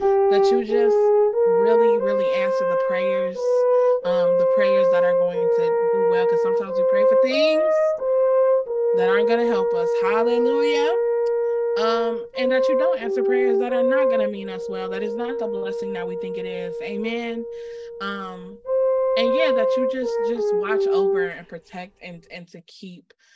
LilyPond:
\new Staff \with { instrumentName = "horn" } { \time 4/4 \tempo 4 = 90 g'4 gis'4 ais'4 c''4~ | c''4 b'4 c''2 | ais'2 c''4 dis''4 | c''4 ais'2.~ |
ais'2~ ais'8 c''4 g'8~ | g'8 c''4 ais'2~ ais'8~ | ais'1 | c''2 ais'8 gis'8 g'4 | }